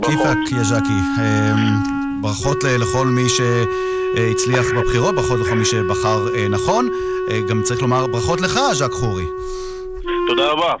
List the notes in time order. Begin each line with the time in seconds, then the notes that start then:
0.00 D#4
0.48 C#4
2.39 F#4
10.03 F4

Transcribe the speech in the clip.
ברכות. كيفك, يا ז'קי. ברכות לכל מי שהצליח בבחירות, ברכות לכל מי שבחר נכון. גם צריך לומר ברכות לך, ז'אק חורי. תודה רבה,